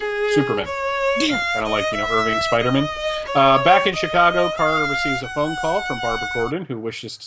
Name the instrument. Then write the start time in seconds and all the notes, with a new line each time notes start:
violin
0.00 G#4
0.65 C#5
1.29 F5
1.65 D#5
1.93 E5
2.60 D#5
3.26 C#5
3.93 D#5
4.57 F5
5.23 F#5